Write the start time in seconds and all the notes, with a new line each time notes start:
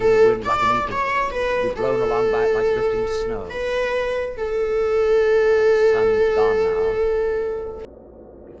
0.00 A4
0.44 D5
0.91 C#5
1.30 B4
1.76 A4
3.49 B4
4.37 A4